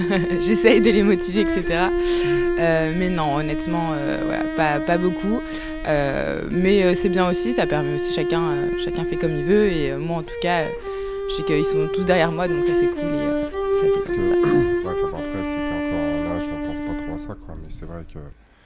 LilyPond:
\new Staff \with { instrumentName = "viola" } { \time 4/4 \tempo 4 = 111 f'2~ f'8 e'8 f'4~ | f'4 dis'2.~ | dis'1 | f'1~ |
f'2. ais'4 | g'2. f'4 | d'4 g'4 f'4. g'8 | d'1 | }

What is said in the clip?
J'essaye de les motiver, etc. Euh, mais non, honnêtement, euh, voilà, pas, pas beaucoup. Euh, mais c'est bien aussi, ça permet aussi chacun, chacun fait comme il veut. Et moi, en tout cas, je sais qu'ils sont tous derrière moi, donc ça, c'est cool. Et ça, c'est bien que- ça. Ouais, enfin bon, après, c'était encore en âge, on pense pas trop à ça, quoi. Mais c'est vrai que